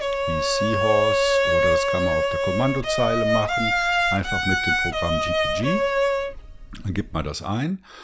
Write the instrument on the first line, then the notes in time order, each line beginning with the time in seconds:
violin
0.00 C#5
2.83 D#5
3.48 F5
4.24 F#5
4.92 D#5
5.63 C#5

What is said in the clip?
wie Seahorse, oder das kann man auf der Kommandozeile machen, einfach mit dem Programm GPG. Dann gibt man das ein